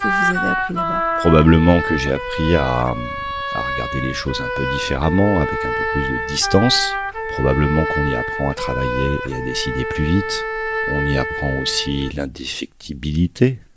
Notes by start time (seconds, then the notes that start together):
0.00 G4
0.33 F#4
0.75 E4
1.44 A4
2.13 B4
2.85 C#5
4.26 B4
5.02 A4
6.41 G4
7.14 A4
8.56 B4
9.30 A4